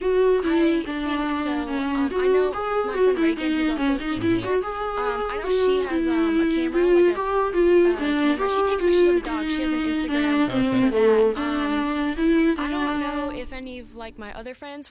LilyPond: \new Staff \with { instrumentName = "viola" } { \time 4/4 \tempo 4 = 143 fis'4 e'4 d'2 | cis'4 fis'4 gis'4 fis'8 e'8 | dis'4 cis'8 dis'8 e'8 fis'8 gis'4~ | gis'4 fis'4 e'2 |
f'4 g'4 f'4 d'4 | g'4 f'4 dis'2 | d'4 c'4 a4 d'4~ | d'4 e'4 d'2 | }